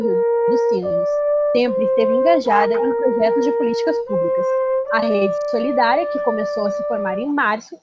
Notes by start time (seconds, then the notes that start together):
0.00 A#4
0.82 D5
1.64 C5
2.44 A#4
4.06 C5
4.85 D5